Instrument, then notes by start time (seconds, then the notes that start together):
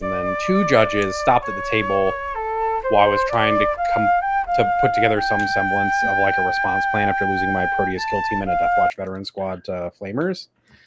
flute
0.01 D5
1.41 C#5
2.34 A4
2.83 C5
3.28 D5
3.76 F5
4.21 G5
4.46 F5
5.15 G5
7.96 A5
8.45 F5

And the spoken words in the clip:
And then two judges stopped at the table while I was trying to come to put together some semblance of like a response plan after losing my Proteus kill team and a Deathwatch veteran squad to Flamers